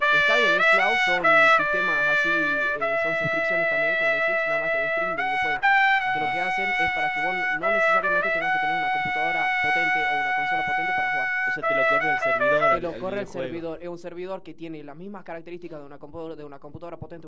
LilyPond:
\new Staff \with { instrumentName = "trumpet" } { \time 4/4 \tempo 4 = 150 d''4. e''8 fis''4 e''4 | d''2. e''4~ | e''1~ | e''4 fis''4 g''4 fis''4~ |
fis''2. e''4 | d''8 e''8 fis''2.~ | fis''1~ | fis''4 e''4 fis''8 e''8 d''8 e''8 | }